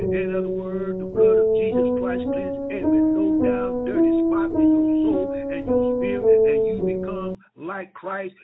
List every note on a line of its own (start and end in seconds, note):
0.00 1.13 F#3
1.15 1.71 A3
1.71 2.25 B3
2.25 2.81 C#4
2.83 3.39 D#4
3.40 3.93 B3
3.93 4.50 E4
4.53 5.09 D#4
5.09 5.66 C#4
5.67 6.21 B3
6.21 6.78 A3
6.79 7.35 F#3